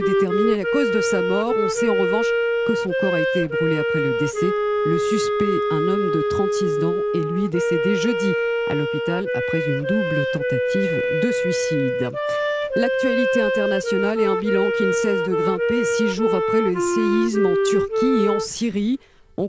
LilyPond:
\new Staff \with { instrumentName = "clarinet" } { \time 4/4 \tempo 4 = 104 g'8 gis'8 ais'4. a'8 ais'4~ | ais'4 c''4 ais'4. gis'8~ | gis'1~ | gis'4 ais'2. |
b'4 c''4 b'2~ | b'4 d''4 c''2 | ais'8 a'8 ais'4. a'8 ais'4 | a'4 f'4 g'4 a'4 | }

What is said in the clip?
déterminer la cause de sa mort. Sait en revanche que son corps a été brûlé après le décès. Le suspect, un homme de 36 ans, est lui décédé jeudi à l'hôpital après une double tentative de suicide. L'actualité internationale et un bilan qui ne cesse de grimper six jours après le séisme en Turquie et en Syrie. On